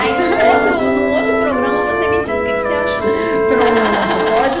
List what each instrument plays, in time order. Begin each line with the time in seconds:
0.00 tuba A3, trombone C4, horn A4, trumpet F5
0.41 tuba B3, trombone D4
0.76 tuba C4, trombone E4, horn G4, trumpet E5
1.15 horn A4
1.50 tuba B3, trombone F4, horn G#4, trumpet D5
1.88 tuba A3, horn A4
2.25 tuba G#3, trombone E4, horn B4, trumpet E5
2.63 trumpet D5
3.01 tuba A3, horn A4, trumpet C5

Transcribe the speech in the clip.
aí no outro, no outro programa você me diz o que, que você achou. Pronto, pode